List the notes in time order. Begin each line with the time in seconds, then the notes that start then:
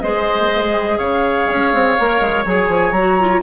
0.00 G#3 G#4 C5 D#5
0.98 C#3 C#5 F5
1.48 C#4
1.73 C4
1.99 A#3 A#4
2.20 G#3
2.45 F#3 G#4 G#5
2.67 F3
2.91 F#3 A#5
2.97 F#4
3.18 F4